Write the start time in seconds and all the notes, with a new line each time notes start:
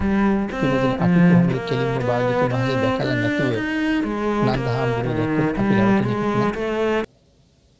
0.00 G3
0.51 C4
0.98 F3
1.53 A#3
2.01 B3
2.50 C4
3.03 D4
3.54 D#4
4.03 G#3
4.55 A#3
5.04 D#3
5.56 G3
6.03 G#3
6.54 A3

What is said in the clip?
පිනතුන අපි කොහොමද කෙලින්ම භාගිතුන් වහස දැකල නැතුව නන්ද හාමුදුරුව දැක්කොත් අපි රැවටෙන එකක් නැත්.